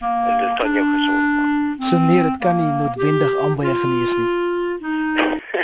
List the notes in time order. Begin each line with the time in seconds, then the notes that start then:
0.01 A#3
0.61 D4
1.78 C4
2.39 A#3
2.96 G4
3.62 F4
4.80 D#4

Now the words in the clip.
en dit kan jou gesond maak. So nee, dit kan nie noodwendig aanbye genees nie.